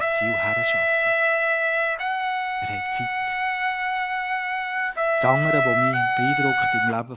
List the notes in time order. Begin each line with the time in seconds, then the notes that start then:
0.00 E5
1.99 F#5
4.96 E5
5.93 F#5